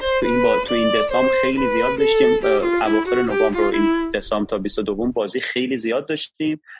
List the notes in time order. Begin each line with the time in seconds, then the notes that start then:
0.00 C5
0.22 B4
0.67 D5
1.09 C5
1.56 B4
1.97 A4
2.42 G4
2.62 F4
2.86 E4
3.05 F#4
3.30 G4
3.54 F4
3.72 E4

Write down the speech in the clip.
تو این با تو این دسامبر خیلی زیاد داشتیم اواخر نوامبر رو این دسامبر تا 22 بازی خیلی زیاد داشتیم.